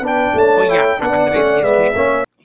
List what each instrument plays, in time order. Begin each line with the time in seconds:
0.00 tuba B3, trombone D4, horn B4
0.06 trumpet G5
0.34 tuba A3, horn C#5, trumpet A5
0.68 trombone E4, trumpet G5
0.98 tuba B3, trombone D4, horn D5, trumpet F#5
1.32 tuba A3, trombone C#4
1.62 tuba G#3, trombone B3, trumpet E5
1.95 tuba A#3, trombone C#4, horn C#5